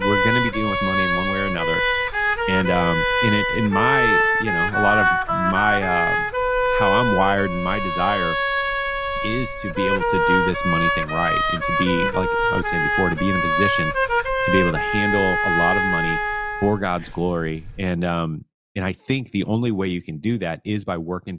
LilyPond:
\new Staff \with { instrumentName = "oboe" } { \time 4/4 \tempo 4 = 114 b'4 cis''2 b'4 | gis'8 ais'8 b'2 a'4~ | a'8 gis'8 fis'4 e'8 fis'8 gis'4 | b'2 cis''2~ |
cis''2~ cis''8 b'8 ais'4 | cis''4 dis''4 cis''8 b'8 ais'4 | gis'4 cis''4. c''16 ais'16 c''4 | gis'1 | }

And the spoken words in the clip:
we're going to be dealing with money in one way or another. And um, in it, in my, you know, a lot of my um, how I'm wired and my desire is to be able to do this money thing right and to be mm-hmm. like I was saying before, to be in a position to be able to handle a lot of money for God's glory. And um, and I think the only way you can do that is by working